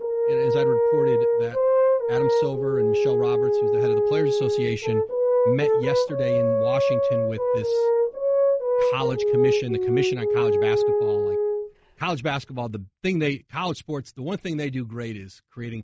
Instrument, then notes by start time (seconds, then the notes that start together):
horn
0.00 A#4
1.53 C5
2.00 A#4
2.52 G#4
4.82 A4
5.09 B4
5.58 A4
5.82 B4
6.08 C#5
7.36 B4
7.60 A#4
8.14 C#5
8.60 B4
9.00 A#4
9.13 G#4
9.67 F#4
10.18 G#4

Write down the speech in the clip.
as I reported, that Adam Silver and Michele Roberts, who's the head of the Players Association, met yesterday in Washington with this college commission, the Commission on College Basketball. Like college basketball, the thing they college sports, the one thing they do great is creating